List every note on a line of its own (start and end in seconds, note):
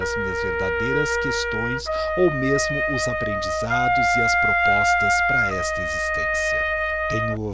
0.00 1.84 A#4
1.85 3.69 D#5
3.69 5.50 F5
5.50 7.35 D#5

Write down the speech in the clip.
as minhas verdadeiras questões ou mesmo os aprendizados e as propostas para esta existência tenho